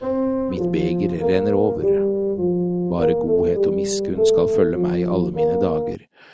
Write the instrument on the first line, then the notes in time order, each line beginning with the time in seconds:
tuba
0.01 C4
0.59 F3
1.20 A#3
1.81 G3
2.37 F3
2.98 A#3
3.26 A3
3.54 G3
4.16 A3
4.74 F3
5.35 A#3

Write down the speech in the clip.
Mitt beger renner over. Bare godhet og miskunn skal følge meg alle mine dager,